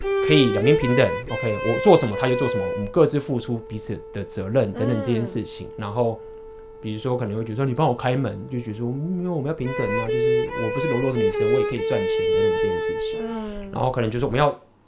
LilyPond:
\new Staff \with { instrumentName = "violin" } { \time 4/4 \tempo 4 = 143 g'4. a'8 b'4 c''4~ | c''4 b'2 a'4~ | a'1~ | a'1~ |
a'1~ | a'2. b'4 | a'4 b'4. a'8 gis'4 | a'1 | }